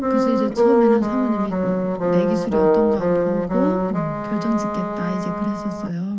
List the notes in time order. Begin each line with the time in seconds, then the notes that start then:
0.00 C4
0.55 A#3
1.00 G#3
1.49 F#3
1.98 F3
2.50 D#3
2.98 F3
3.48 F#3
3.93 G#3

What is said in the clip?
그래서 이제 처음에는 사모님이 내 기술이 어떤가 보고 음. 결정 짓겠다 이제 그랬었어요.